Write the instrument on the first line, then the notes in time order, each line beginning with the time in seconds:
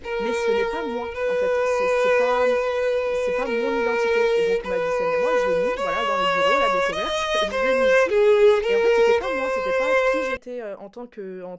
violin
0.03 A#4
1.14 B4
3.45 A#4
4.64 B4
5.76 C#5
6.92 D#5
7.51 C5
8.09 G#4
8.62 A#4
9.22 C5